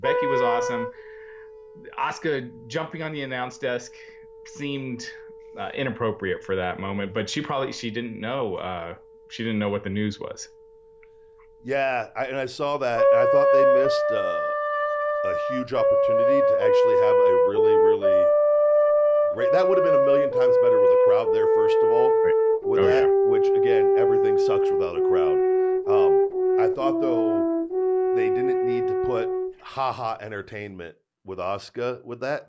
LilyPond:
\new Staff \with { instrumentName = "horn" } { \time 4/4 \tempo 4 = 65 b'4 a'2.~ | a'1~ | a'1~ | a'2 cis''4 d''4~ |
d''4 cis''4 b'4 a'8 d''8~ | d''4 cis''4 b'4 a'4~ | a'8 g'2~ g'8 fis'4 | g'8 fis'8 e'4 fis'2 | }